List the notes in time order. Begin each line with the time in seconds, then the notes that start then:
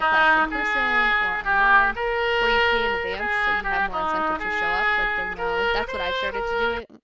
0.00 D#4
0.50 G#4
1.44 G4
1.95 A#4
3.18 G#4
3.63 G4
3.92 D#4
4.39 G#4
5.38 A#4
5.87 C5
6.32 A#4